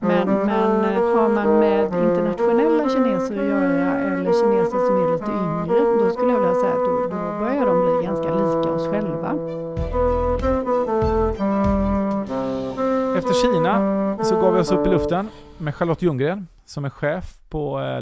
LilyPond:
\new Staff \with { instrumentName = "bassoon" } { \time 4/4 \tempo 4 = 127 f8 g8 a4 ais4 dis4 | f4 ais4 c'4 cis'4~ | cis'4 ais4 b4 gis4 | ais4 b2 gis4 |
b4 e2.~ | e4 b4 c'8 b8 a4 | g2 c4 c'4 | b4 g4 a4 d4 | }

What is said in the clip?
Men, men har man med internationella kineser att göra eller kineser som är lite yngre, då skulle jag vilja säga att då, då börjar de bli ganska lika oss själva. Efter Kina så gav vi oss upp i luften med Charlotte Ljunggren som är chef på eh,